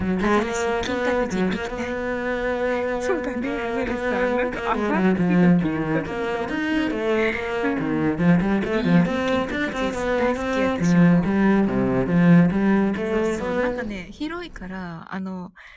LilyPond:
\new Staff \with { instrumentName = "cello" } { \time 4/4 \tempo 4 = 139 fis8 gis8 ais4 b4 fis8 ais8 | b1 | ais4 b4. ais8 gis8 fis8 | f4 dis4 ais4 dis'4 |
a4 ais4 dis4 f8 g8 | a8 f8 c'4 d'8 c'8 b4 | c'4 f4 g4 c4 | f4 g4 a4 b4 | }